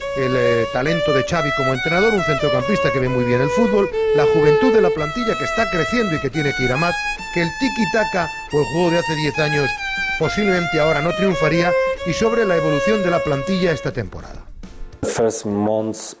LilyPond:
\new Staff \with { instrumentName = "violin" } { \time 4/4 \tempo 4 = 138 cis''2 d''4 e''4 | fis''4 e''8 d''8 cis''4 b'4~ | b'4 a'2~ a'8 e''8~ | e''2~ e''8 fis''4 gis''8~ |
gis''8 a''2. ais''8~ | ais''4. gis''4 g''4 f''8~ | f''4. dis''8 cis''8 c''4 cis''8~ | cis''1 | }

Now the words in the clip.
el eh, talento de Xavi como entrenador, un centrocampista que ve muy bien el fútbol, la juventud de la plantilla que está creciendo y que tiene que ir a más, que el tiki-taka o el juego de hace 10 años posiblemente ahora no triunfaría y sobre la evolución de la plantilla esta temporada.